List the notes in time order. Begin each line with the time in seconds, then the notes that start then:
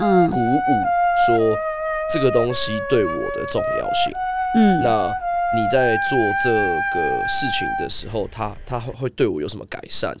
0.00 F5
0.30 F#5
0.84 F5
1.38 D#5
2.48 C#5
3.54 D#5
3.82 F5
4.11 F#5
5.20 F5
5.74 G5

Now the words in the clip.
鼓舞，说这个东西对我的重要性，嗯，那。你在做这个事情的时候，他他会对我有什么改善？